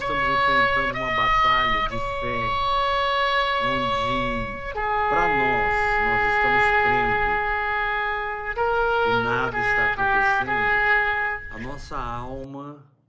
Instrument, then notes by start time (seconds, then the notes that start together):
oboe
0.00 C#5
0.94 D#5
1.90 C#5
4.75 G#4
8.56 A#4
9.52 G#4
9.97 G4
10.46 G#4